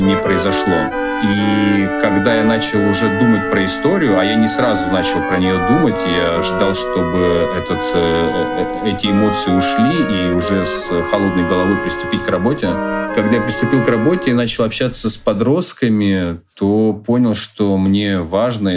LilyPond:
<<
  \new Staff \with { instrumentName = "flute" } { \time 4/4 \tempo 4 = 133 e''4 fis''4 g''2 | fis''2 e''2~ | e''4 fis''2 g''4 | fis''4 e''2 dis''4~ |
dis''4 fis''2. | gis''4 f''4 dis''2 | cis''1 | dis''4 c''4 cis''2 | }
  \new Staff \with { instrumentName = "oboe" } { \time 4/4 c''8 b'8 a'4 b'4 a'4~ | a'1~ | a'2. b'8 cis''8 | d''4 cis''4 ais'4 b'4~ |
b'1 | dis''4 cis''2 c''4 | gis'1 | ais'4 gis'2. | }
  \new Staff \with { instrumentName = "clarinet" } { \time 4/4 a'8 g'8 fis'8 e'8 d'4 e'4 | d'2 cis'2~ | cis'4 d'2. | b4 cis'4 fis'2~ |
fis'4 dis'2. | gis'2 ais'4 gis'8 fis'8 | f'1 | dis'2 f'2 | }
  \new Staff \with { instrumentName = "bassoon" } { \time 4/4 a4 d'8 cis'8 b4 cis'4 | d'4 d4 a2~ | a4 d'4 cis'4 b4 | ais2 fis4 b4~ |
b1 | c'4 cis'4 fis4 gis4 | cis1 | g4 gis4 cis2 | }
>>